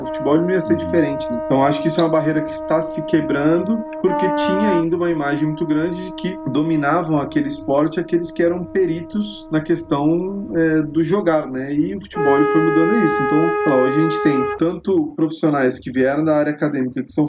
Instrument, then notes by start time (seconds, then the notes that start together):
trombone
0.00 D#4
4.05 D4
4.83 D#4
12.14 G#4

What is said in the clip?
O futebol não ia ser uhum. diferente. Né? Então acho que isso é uma barreira que está se quebrando porque tinha ainda uma imagem muito grande de que dominavam aquele esporte aqueles que eram peritos na questão é, do jogar, né? E o futebol ele foi mudando isso. Então, lá, hoje a gente tem tanto profissionais que vieram da área acadêmica que são